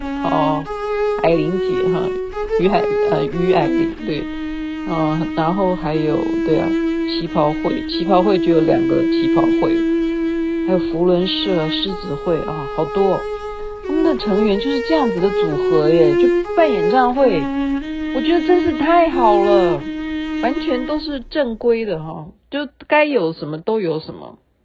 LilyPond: \new Staff \with { instrumentName = "viola" } { \time 4/4 \tempo 4 = 91 cis'4 gis'4 fis'4. gis'16 a'16 | gis'4 fis'8 e'8 dis'2~ | dis'4 e'2 dis'4 | e'1~ |
e'4 dis'4 gis'2~ | gis'4 fis'8 gis'8 ais'4 gis'8 fis'8 | f'4 gis'4 cis'4 dis'4~ | dis'4 f'4 dis'2 | }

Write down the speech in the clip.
哦，艾琳姐哈，于海呃于艾玲对，嗯，然后还有对啊，旗袍会，旗袍会就有两个旗袍会，还有福伦社、狮子会啊，好多。他们的成员就是这样子的组合耶，就办演唱会，我觉得真是太好了，完全都是正规的哈，就该有什么都有什么，